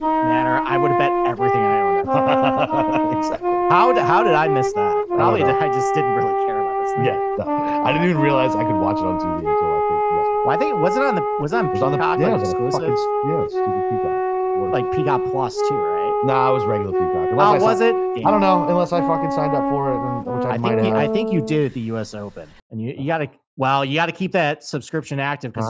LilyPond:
\new Staff \with { instrumentName = "saxophone" } { \time 4/4 \tempo 4 = 89 dis'4 f'4 g'4 c'4 | dis'4 f'4. g'8 gis'8 f'8 | g'2. d'4 | dis'2 gis'2~ |
gis'4 fis'2 gis'4 | fis'2. gis'4~ | gis'4 fis'2 d'4 | cis'2 b8 a4. | }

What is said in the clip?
Manor, I would have bet everything I owned that. exactly. How did, how did I miss that? Probably I, I, just didn't really care about this thing. Yeah, no, I didn't even realize I could watch it on TV until I think yesterday. Well, I think it wasn't on the was on it was Peacock on the, yeah, like exclusive. Fucking, yeah, stupid Peacock. Worse. Like Peacock Plus too, right? No, nah, it was regular Peacock. Unless oh, I was it? Damn. I don't know. Unless I fucking signed up for it, and which I, I might have. You, I think you did at the U.S. Open, and you you got to well, you got to keep that subscription active because